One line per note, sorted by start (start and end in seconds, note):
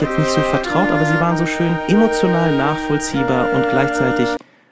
0.00 0.65 C4
0.00 0.64 G4
0.00 0.64 C5
0.00 0.62 D#5
0.63 1.26 D4
0.63 1.24 F4
0.63 4.37 A#4
0.63 1.26 F5
1.24 3.12 D#4
1.24 1.89 D#4
1.24 3.14 G5
1.90 3.15 D#3
3.14 4.37 A#3
3.14 4.37 D4
3.14 4.37 F5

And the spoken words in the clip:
jetzt nicht so vertraut, aber sie waren so schön emotional nachvollziehbar und gleichzeitig,